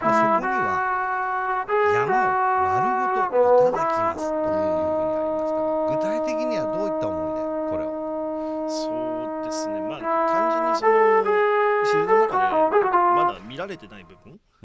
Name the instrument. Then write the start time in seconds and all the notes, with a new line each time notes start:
trombone
0.01 E4
0.42 F#4
1.67 G#4
2.07 F#4
3.31 B3
3.74 E4
4.16 D#4
10.00 E4
10.81 A4
11.24 G#4
12.07 A4
12.32 F#4
12.51 D#4
12.71 G#4
12.82 F#4
12.92 F4